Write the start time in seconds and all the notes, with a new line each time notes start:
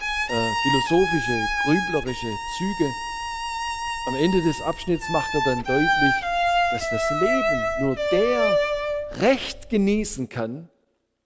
0.00 G#5
0.28 A#5
0.86 G#5
2.07 A#5
5.01 A5
5.65 G5
6.22 F5
6.80 E5
7.96 D5